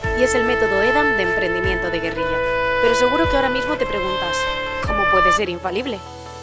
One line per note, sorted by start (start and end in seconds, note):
0.02 2.16 A4
2.16 3.78 B4
3.78 4.86 C5
4.87 5.40 D5